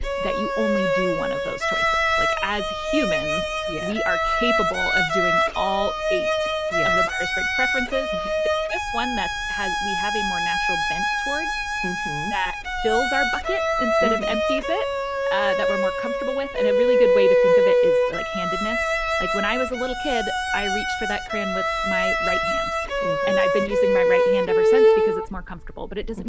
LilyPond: \new Staff \with { instrumentName = "violin" } { \time 4/4 \tempo 4 = 76 cis''2 e''4 dis''4~ | dis''4 e''4 fis''8 e''8 dis''4~ | dis''8 e''8 fis''4 dis''4 gis''4~ | gis''1 |
fis''4 e''4 dis''8 cis''4.~ | cis''4 b'2 e''4~ | e''4 fis''2 e''4~ | e''4 cis''4 b'4 a'4 | }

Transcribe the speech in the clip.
that you only do one of those choices like as humans yes. we are capable of doing all eight yes. of the myers-briggs preferences mm-hmm. there's just one that's has we have a more natural bent towards mm-hmm. that fills our bucket instead of mm-hmm. empties it uh, that we're more comfortable with. And a really good way to think of it is like handedness. Like when I was a little kid, I reached for that crayon with my right hand. Mm-hmm. And I've been using my right hand ever since because it's more comfortable, but it doesn't mm-hmm.